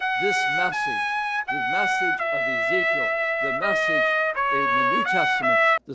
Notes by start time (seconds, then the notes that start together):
0.00 F#5
0.71 G#5
1.47 F#5
2.18 E5
3.61 D#5
4.35 C#5
5.05 F#5
5.42 E5